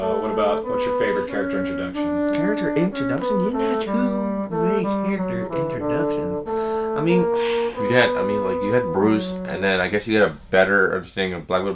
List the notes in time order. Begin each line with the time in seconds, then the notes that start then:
0.00 A3
0.62 B3
1.27 C#4
1.94 D4
2.91 C#4
3.18 B3
3.52 A3
3.85 G3
4.50 A3
4.82 G3
5.17 F#3
5.48 E3
5.78 D3
6.45 A3
7.07 A#3
7.74 B3
9.01 F#3